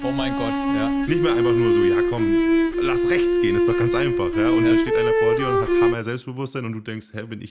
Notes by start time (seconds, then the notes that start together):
0.00 C#4
1.07 F4
2.18 E4
2.72 F4
4.33 E4
4.86 A4
5.39 G4
5.67 F4